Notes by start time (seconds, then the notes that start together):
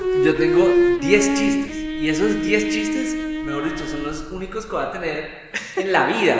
0.00 F#4
0.37 F4
0.99 C#4
1.68 D#4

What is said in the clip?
yo tengo 10 chistes y esos 10 chistes, mejor dicho, son los únicos que voy a tener en la vida.